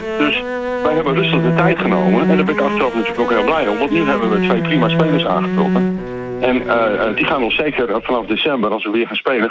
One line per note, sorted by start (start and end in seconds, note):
0.00 0.33 A3
0.33 1.03 B3
1.07 1.77 E3
1.77 2.47 F#3
2.47 2.81 G#3
2.81 3.15 A#3
3.15 3.50 B3
3.53 3.88 A#3
3.88 4.22 G#3
4.22 4.57 F#3
4.57 5.27 E3
5.28 5.97 F#3
5.97 7.38 B2